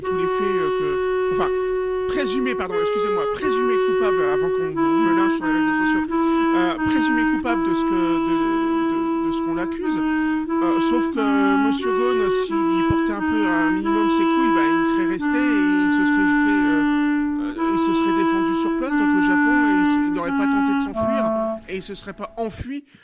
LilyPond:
\new Staff \with { instrumentName = "clarinet" } { \time 4/4 \tempo 4 = 89 fis'1 | gis'4 fis'2 e'4 | dis'4 e'4 dis'4 e'4~ | e'2~ e'8 dis'4 e'8~ |
e'8 cis'4 fis'4 e'4 dis'8~ | dis'8 e'2 d'4.~ | d'2 e'2 | d'2 cis'4 a4 | }